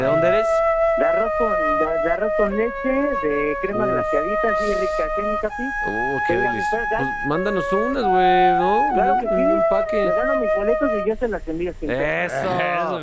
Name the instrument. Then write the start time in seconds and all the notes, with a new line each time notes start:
flute
0.00 E5
1.24 D#5
1.86 E5
2.18 D#5
2.49 C#5
3.71 D#5
5.49 G#5
7.33 C#5
7.99 F#5
8.59 G#5
8.90 F#5
9.24 E5
9.85 D#5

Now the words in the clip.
¿De ahí dónde va. eres? De arroz con, de, de arroz con leche, de crema Uf. glaciadita, así rica, ¿sí, mi capi? Uh, qué delicioso. Pues mándanos unas, güey, ¿no? Claro un, que sí. un empaque. Le gano mis boletos y yo se las envío. Eso. Eso,